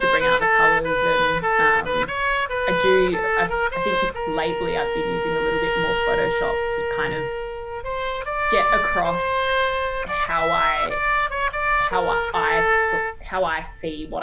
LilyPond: \new Staff \with { instrumentName = "oboe" } { \time 4/4 \tempo 4 = 146 c''8 b'8 a'4 b'4. a'8~ | a'8 b'8 cis''4 b'4. a'8~ | a'8 ais'8 c''4 ais'2~ | ais'1~ |
ais'2. c''4 | d''2 c''2~ | c''8 d''8 e''4. d''4 cis''8 | d''4 ais'4 a'2 | }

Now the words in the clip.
to bring out the colors and um, i do I, I think lately i've been using a little bit more photoshop to kind of get across how i how I how I see what